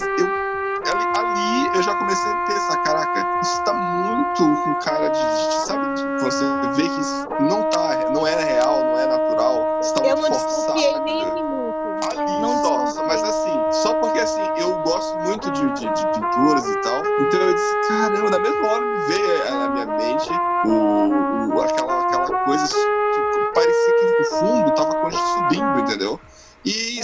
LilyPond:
\new Staff \with { instrumentName = "trombone" } { \time 4/4 \tempo 4 = 74 g'4 f'2.~ | f'2 dis'4 cis'4~ | cis'4 dis'2.~ | dis'2. d'4 |
dis'2. cis'8 dis'8 | f'8 g'8 gis'2. | cis'8 dis'8 f'8 dis'8 cis'8 dis'8 f'8 fis'8 | gis'4 ais'4 dis'4 f'8 cis'8 | }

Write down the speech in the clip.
Eu, ali, ali eu já comecei a pensar, caraca, isso tá muito com cara de, de- sabe, de- você vê que isso não tá, não é real, não é natural, isso tá eu muito não forçado. desconfiei nem um minuto. Ali, Não só, desconfiei. mas assim, só porque assim, eu gosto muito de, de, de pinturas e tal, então eu disse, caramba, na mesma hora me veio à minha mente o, o- aquela, aquela coisa, parecia que o fundo tava co- subindo, entendeu? E